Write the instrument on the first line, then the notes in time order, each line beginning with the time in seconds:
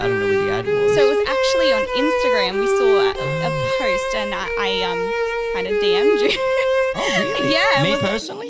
violin
0.00 G4
0.64 G#4
1.26 C5
1.86 B4
2.52 G4
3.15 C5
4.43 A#4
5.68 G#4
6.34 C5
6.94 C#5